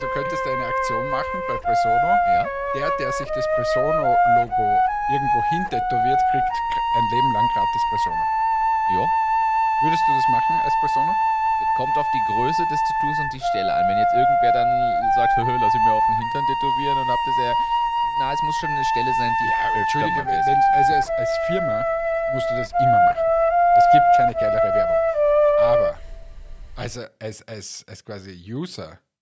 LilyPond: \new Staff \with { instrumentName = "flute" } { \time 4/4 \tempo 4 = 74 c''2 f''4 cis''4 | dis''4 f''8 fis''8 gis''4 fis''4 | ais''2 a''2~ | a''1~ |
a''8 f''2 g''8 a''4 | ais''2. a''4~ | a''4 g''4 e''2 | f''8 e''8 f''4 e''4 d''4 | }